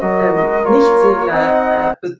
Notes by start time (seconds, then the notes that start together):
0.00 F#3 F#4 A#4 D#5
0.35 G#3
0.63 A#3 F4 C#5
1.29 C4 D#4 D#5 F#5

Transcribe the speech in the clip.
ähm, Nichtsegler äh,